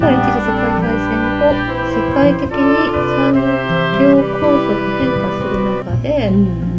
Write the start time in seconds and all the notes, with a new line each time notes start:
0.00 G3 B3 D4 G4
0.43 C4 A4
0.81 D4 G4 B4
1.64 E3 E4 C5
2.48 D3 F4 A4 D5
2.92 B4
3.32 C3 G4 C5 E5
4.16 G3 B4 D5
5.01 B3
5.42 F#4